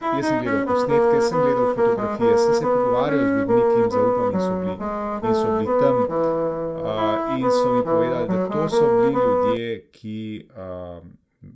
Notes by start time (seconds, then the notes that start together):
0.01 E4
0.21 D#4
0.45 C#4
0.66 B3
0.88 A#3
1.30 B3
1.76 A#3
1.96 G#3
2.19 A#3
2.61 B3
3.05 C#4
3.47 A#3
3.89 B3
4.32 F#3
4.79 G#3
5.21 A3
5.64 B3
6.08 E3
6.96 E4
7.40 B3
7.84 E3
8.27 F#3
8.49 G#3
8.70 A#3
9.12 B3